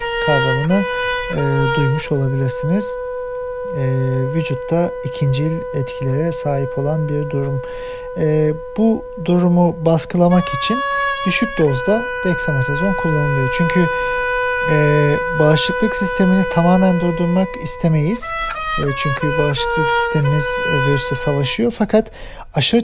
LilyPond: \new Staff \with { instrumentName = "oboe" } { \time 4/4 \tempo 4 = 89 ais'4 b'4 ais'4 b'4~ | b'1~ | b'1~ | b'2.~ b'16 cis''8.~ |
cis''4~ cis''16 b'2~ b'8.~ | b'1~ | b'2. e''8 dis''8 | cis''8 b'8 ais'4 b'2 | }